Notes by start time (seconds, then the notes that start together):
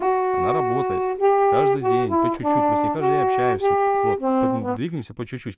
0.00 F#4
1.18 G4
1.79 F#4
2.07 E4
2.40 D4
2.98 F#4
3.58 G4
4.17 C4
4.61 B3